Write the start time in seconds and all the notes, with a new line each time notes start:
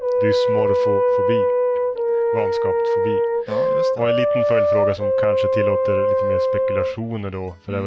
0.00 B4
1.95 A#4
3.47 C5
3.98 D5
4.99 C5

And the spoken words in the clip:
Dysmorfofobi. vanskapt fobi. Ja, just det. Och en liten följdfråga som kanske tillåter lite mer spekulationer då, för det Mm.